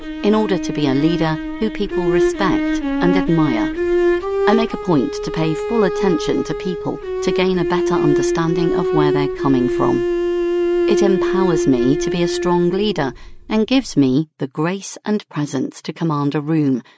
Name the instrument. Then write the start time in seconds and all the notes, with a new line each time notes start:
viola
0.00 D#4
1.90 F4
2.34 D#4
2.81 C#4
3.26 D#4
3.75 F4
4.21 G4
4.69 G#4
7.02 F#4
7.54 F4
8.44 F#4
9.37 F4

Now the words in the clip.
in order to be a leader who people respect and admire. I make a point to pay full attention to people to gain a better understanding of where they're coming from. It empowers me to be a strong leader and gives me the grace and presence to command a room